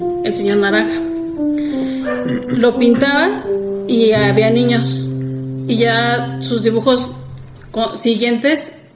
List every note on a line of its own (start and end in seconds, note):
0.00 0.67 F4
0.67 1.36 E4
1.36 1.70 D4
1.70 2.05 C4
2.05 2.73 B3
2.73 3.42 C4
3.43 4.12 G3
4.14 6.90 C3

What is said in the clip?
el señor naranja lo pintaba y había niños. Y ya sus dibujos siguientes,